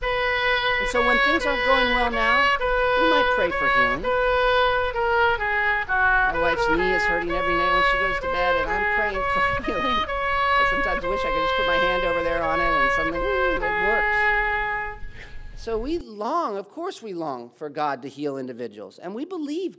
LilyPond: \new Staff \with { instrumentName = "oboe" } { \time 4/4 \tempo 4 = 128 b'2 cis''4 b'4~ | b'8 cis''4 b'2 cis''8~ | cis''8 b'2 ais'4 gis'8~ | gis'8 fis'4 b'8 ais'8 gis'4 cis''8~ |
cis''4. c''4 gis'4 cis''8~ | cis''8 dis''4 cis''2 c''8~ | c''2~ c''8 cis''4. | c''4 gis'2. | }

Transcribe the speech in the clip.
And so when things aren't going well now, we might pray for healing. My wife's knee is hurting every night when she goes to bed, and I'm praying for healing. I sometimes wish I could just put my hand over there on it and suddenly, ooh, it works. So we long, of course, we long for God to heal individuals, and we believe